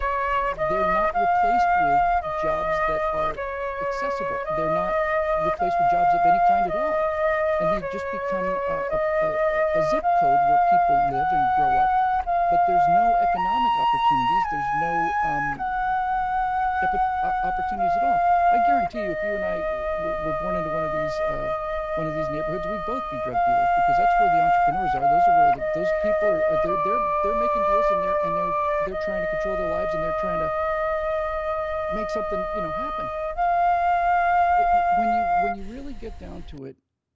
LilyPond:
\new Staff \with { instrumentName = "flute" } { \time 4/4 \tempo 4 = 54 cis''8 dis''8 f''4 dis''4 cis''4 | dis''4 f''4 dis''4 cis''4 | dis''4 f''4 fis''4 f''4 | ais''4 gis''4 fis''2 |
f''4 dis''2.~ | dis''4 f''4~ f''16 fis''16 f''8 dis''4 | d''2 dis''2~ | dis''2 f''2 | }